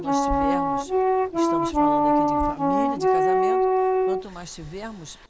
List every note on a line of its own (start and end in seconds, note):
0.00 0.85 C#4
0.85 1.27 F#4
1.29 1.71 E4
1.71 2.54 D4
2.54 2.97 C#4
2.97 4.24 F#4